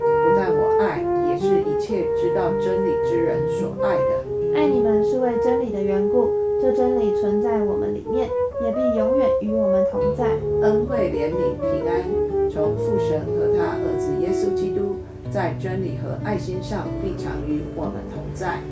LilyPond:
\new Staff \with { instrumentName = "horn" } { \time 4/4 \tempo 4 = 127 ais'4 a'4 f'4 g'8 gis'8 | ais'1 | c''4 gis'2 ais'4 | gis'1~ |
gis'4 a'8 b'8 cis''8 dis''8 c''4 | cis''4 b'8 a'8 gis'4 cis''8 ais'8 | b'8 cis''8 ais'8 gis'8 g'8 gis'8 ais'4 | gis'4 fis'2. | }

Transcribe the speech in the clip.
不但我爱，也是一切知道真理之人所爱的。爱你们是为真理的缘故，这真理存在我们里面，也必永远与我们同在。恩惠、怜悯、平安，从父神和他儿子耶稣基督，在真理和爱心上必常与我们同在。